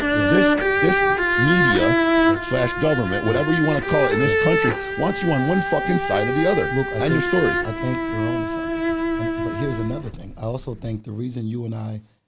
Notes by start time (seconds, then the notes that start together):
0.00 D4
0.60 G4
1.18 F4
1.77 E4
2.34 F4
3.82 G4
4.11 A4
4.72 G4
7.08 F4
7.64 E4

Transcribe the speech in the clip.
Yeah. This this media. Yeah. Slash government, whatever you want to call it, in this country wants you on one fucking side or the other. Look, I end think, of story. I think you're on to something. And but here's another thing. I also think the reason you and I